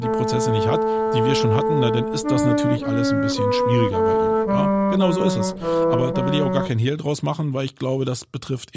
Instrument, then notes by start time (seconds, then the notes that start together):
bassoon
0.00 A3
2.22 D4
2.79 C#4
3.34 B3
3.90 A3
4.45 G3
4.97 F#3
5.60 E3
6.12 F#3